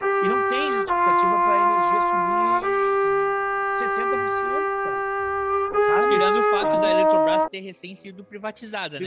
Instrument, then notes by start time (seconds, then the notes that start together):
trombone
0.01 G4
0.87 F4
2.62 G4
5.74 G#4
6.62 D#4